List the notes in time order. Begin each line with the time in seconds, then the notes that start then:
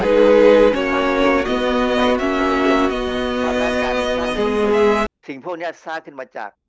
0.00 G#3 D#4 G#4 B4
0.71 A#3 C#4 F#4 C#5
1.45 B3 D#5
2.17 A#3 C#4 E5
2.89 B3 D#5
4.35 G#3 G#4
4.73 E5